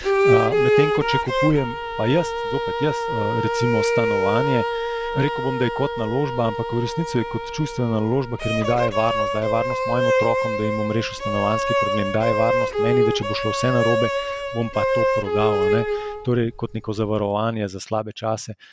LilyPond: \new Staff \with { instrumentName = "violin" } { \time 4/4 \tempo 4 = 118 g'4 gis'4 ais'8 c''8 ais'4~ | ais'1~ | ais'1~ | ais'1~ |
ais'8 dis''8 cis''16 c''16 cis''4 c''4.~ | c''2 cis''2 | c''4 gis'4 cis''2~ | cis''4 c''4 gis'2 | }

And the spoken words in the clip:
Medtem ko če kupujem pa jaz, zopet jaz, eh, recimo stanovanje, rekel bom, da je kot naložba, ampak v resnici je kot čustvena naložba, ker mi daje varnost, daje varnost mojim otrokom, da jim bom rešil stanovanski problem, daje varnost meni, da če bo šlo vse narobe, bom pa to prodal. Torej, kot neko zavarovanje za slabe čase.